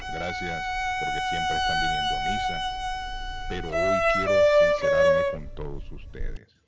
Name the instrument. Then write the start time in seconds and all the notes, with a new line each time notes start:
violin
0.00 F#5
3.71 E5
4.26 D5
4.81 C#5